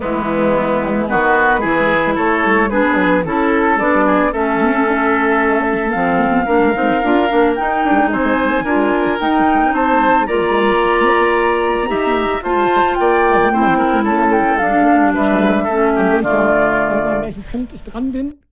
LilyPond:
<<
  \new Staff \with { instrumentName = "flute" } { \time 4/4 \tempo 4 = 111 e'2 b'2 | cis''4 b'4 a'4 d''4 | e''2. f''4~ | f''2 g''4 gis''4~ |
gis''4 g''4 a''4 ais''4~ | ais''2. a''4 | g''2 a''8 g''8 f''4 | e''2 d''2 | }
  \new Staff \with { instrumentName = "oboe" } { \time 4/4 b2 fis'4 gis'4 | a'4 gis'4 a'4. gis'8 | a'1 | ais'2. c''4 |
ais'2 c''4 d''4~ | d''2 e''4 c''4 | d''4 c''8 ais'8 a'2 | b'4 a'8 g'8 f'2 | }
  \new Staff \with { instrumentName = "clarinet" } { \time 4/4 gis2 b4 e'4~ | e'4 d'4 e'4 d'4 | cis'2. c'4 | d'8 dis'8 f'8 d'8 dis'2 |
f'4 dis'2 f'4~ | f'2 g'4 f'4~ | f'4 e'2 d'4~ | d'4 cis'4 a2 | }
  \new Staff \with { instrumentName = "bassoon" } { \time 4/4 e2 dis4 e4 | a4 b4 cis'4 b4 | a2. f4 | ais8 c'8 d'8 ais8 dis'8 d'8 c'4 |
d'4 dis'4 c'4 ais4~ | ais2 dis'4 f'4 | ais4 c'4 cis'4 d'4 | g4 a4 d2 | }
>>